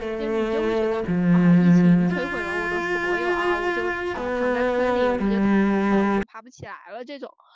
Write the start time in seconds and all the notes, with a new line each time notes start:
0.00 A3
1.07 F3
2.09 F4
4.16 B3
5.19 G3